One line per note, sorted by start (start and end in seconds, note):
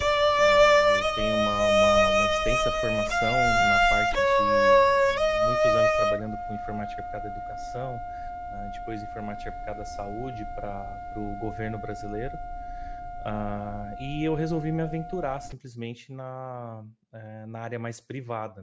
0.00 1.01 D5
1.01 3.08 D#5
3.10 4.13 F5
4.14 5.17 C#5
5.17 6.18 D#5
6.18 15.49 F5